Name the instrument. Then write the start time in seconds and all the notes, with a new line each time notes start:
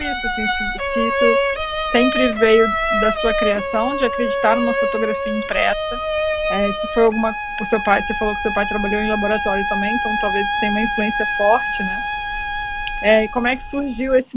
violin
0.00 F#5
0.78 C#5
1.55 D#5
2.36 E5
3.15 D#5
3.57 C#5
5.52 D#5
7.11 G#5